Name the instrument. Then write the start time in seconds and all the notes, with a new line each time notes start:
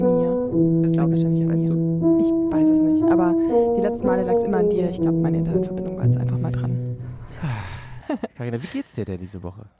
tuba
0.00 B3
0.52 E3
2.01 E4
2.50 D#4
3.01 E4
3.49 A#3
4.03 B3
4.28 A#3
4.52 G#3
4.75 F#3
4.98 E3
5.52 F#3
6.02 B2